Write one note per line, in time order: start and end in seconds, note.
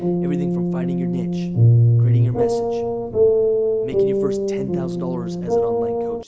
0.00 1.55 F3
1.55 2.33 A#2
2.34 3.12 A#3
3.12 3.90 A3
3.92 4.68 G3
4.68 5.46 F3
5.48 6.23 A#3